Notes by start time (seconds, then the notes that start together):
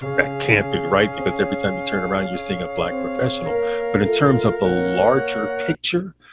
0.01 C#3 C#4 G#4 F5
1.17 C#4
2.31 G#4 C#5
2.88 C4
3.45 A#3 A#4
4.02 A3 F4
4.59 A#3 C#5 F#5